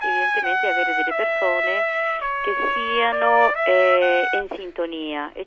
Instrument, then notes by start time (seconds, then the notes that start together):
trumpet
0.00 G#5
0.43 F#5
1.10 E5
2.21 C#5
3.11 D5
3.55 E5
4.00 F#5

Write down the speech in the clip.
evidentemente è avere delle persone che siano eh, in sintonia e